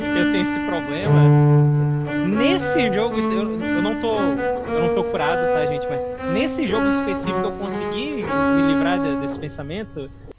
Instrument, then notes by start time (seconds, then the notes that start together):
double bass
0.00 D4
1.05 D3
2.06 D4
2.34 C#4
2.59 B3
3.11 A3
3.60 D4
4.16 C#4
4.37 B3
4.67 A#3
5.17 B3
6.18 C4
6.71 C#4
7.24 F#3
7.71 G#3
8.27 C#4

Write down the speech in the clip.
Eu tenho esse problema. Nesse jogo, eu, eu não tô. Eu não tô curado, tá, gente? Mas nesse jogo específico eu consegui me livrar de, desse pensamento.